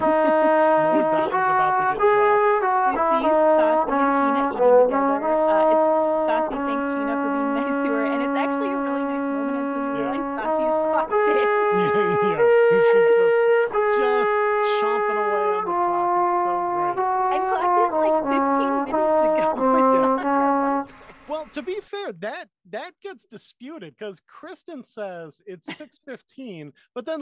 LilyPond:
\new Staff \with { instrumentName = "trombone" } { \time 4/4 \tempo 4 = 92 dis'2 fis'4 gis'4 | fis'8 e'8 dis'4 cis'4 b8 cis'8 | dis'2 cis'2~ | cis'1 |
dis'4 gis'2 ais'4~ | ais'4 gis'2. | f'2 fis'4 f'8 dis'8 | cis'4 dis'4 c'4 cis'4 | }